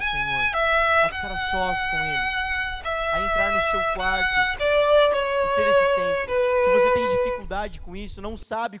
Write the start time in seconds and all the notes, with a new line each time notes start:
0.00 G#5
0.53 E5
1.11 F#5
2.84 E5
3.98 F#5
4.59 D5
5.13 C#5
6.27 B4